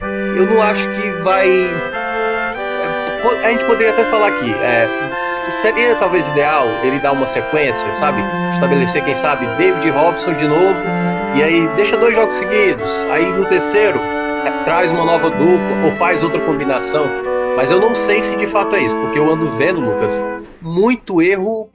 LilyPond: <<
  \new Staff \with { instrumentName = "trumpet" } { \time 4/4 \tempo 4 = 94 d''2 e''4 f''4 | g''4 e''4 f''4 g''4 | a''2 g''2 | a''2 g''2 |
f''2 e''4 d''4 | e''4 fis''2. | e''2 fis''4 d''4~ | d''4 cis''2 b'4 | }
  \new Staff \with { instrumentName = "clarinet" } { \time 4/4 b'2 c''2 | d''4. c''4 b'8 c''4~ | c''4 d''2 c''4~ | c''2~ c''8. ais'16 a'4~ |
a'2~ a'8 g'8 fis'8 b'8 | a'2. b'4~ | b'4 a'8 g'8 fis'2 | e'1 | }
  \new Staff \with { instrumentName = "trombone" } { \time 4/4 g'2. a'4 | g'2 f'4 g'4 | f'2. e'4 | f'2~ f'8 e'4.~ |
e'4 d'4 cis'4 d'8 g'8 | fis'8 e'8 d'2.~ | d'4 cis'2 b4~ | b4 a2 b4 | }
  \new Staff \with { instrumentName = "cello" } { \time 4/4 g2 c'8 b8 a4 | b4 c'4 d'4 e'4 | f'8 e'8 d'8 c'8 ais4 c'8 ais8 | a8 g8 f4 c'4 cis'4 |
d'4 f8 g8 a4 b4 | cis'4 d'4. cis'8 b8 a8 | g4 a4 ais4 b4 | gis4 a2 gis4 | }
>>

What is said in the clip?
eu não acho que vai é, a gente poderia até falar aqui, é, seria talvez ideal ele dar uma sequência, sabe? Estabelecer, quem sabe, David Robson de novo, e aí deixa dois jogos seguidos. Aí no terceiro, é, traz uma nova dupla, ou faz outra combinação. Mas eu não sei se de fato é isso, porque eu ando vendo, Lucas, muito erro